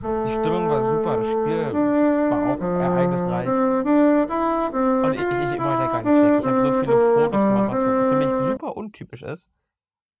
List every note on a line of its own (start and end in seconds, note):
0.02 1.71 A3
1.71 2.57 D4
2.59 3.44 F3
3.44 3.84 C4
3.84 4.26 D4
4.29 4.71 E4
4.71 5.14 C4
5.15 5.58 F4
5.58 6.00 E4
6.04 6.42 D4
6.42 6.85 C4
6.86 7.29 A#3
7.31 7.70 G3
7.70 8.56 C4